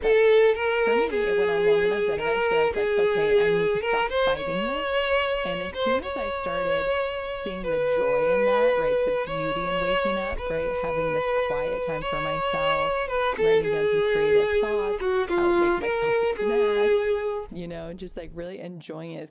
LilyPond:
\new Staff \with { instrumentName = "violin" } { \time 4/4 \tempo 4 = 110 a'4 ais'4 gis'2 | ais'4 gis'2 ais'8 c''8 | cis''2~ cis''8 c''8 cis''4~ | cis''2 b'2~ |
b'4 cis''2 b'4~ | b'2 cis''2 | b'8 a'8 gis'2~ gis'8 fis'8 | f'4 ais'4 gis'2 | }